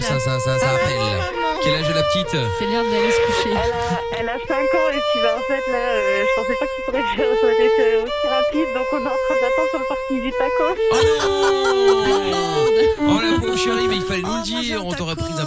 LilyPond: \new Staff \with { instrumentName = "violin" } { \time 4/4 \tempo 4 = 134 c''2. ais'8 c''8 | d''4 ais'2.~ | ais'2 c''4 d''4 | c''2.~ c''8 ais'8 |
a'2 d''4 c''4~ | c''2. b'4 | a'4 g'2. | a'4 d'8 e'8 fis'2 | }